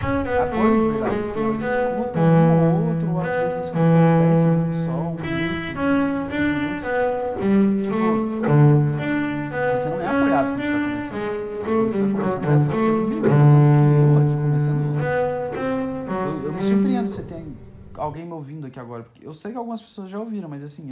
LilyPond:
\new Staff \with { instrumentName = "double bass" } { \time 4/4 \tempo 4 = 112 cis'8 b8 a4 gis8 a8 b4 | e2 b4 e4~ | e4.~ e16 e'4 cis'4 d'16~ | d'8. b4 g4 a4 d16~ |
d8. d'4 b4 cis'4 d'16~ | d'8. gis4 a8 g8 fis8 d8 a16~ | a8. d2.~ d16 | b4 c'4 fis4 g4 | }